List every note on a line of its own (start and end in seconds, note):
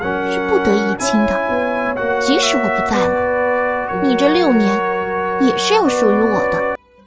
0.00 0.99 F#3
0.00 0.99 C#4
0.00 0.98 A#4
0.00 0.97 F#5
0.98 1.48 C#4
0.98 1.95 E4
0.98 2.93 C#5
0.98 1.95 G#5
1.49 1.97 B3
1.96 2.92 A#3
1.96 6.75 F#4
1.96 2.42 F#5
2.42 2.90 E5
2.91 3.88 B3
2.91 3.89 B4
2.91 3.88 D5
3.88 5.85 F#3
3.88 5.82 A#4
3.88 5.81 C#5
5.84 6.33 B3
5.84 6.75 B4
5.84 6.75 D5
6.33 6.75 C#4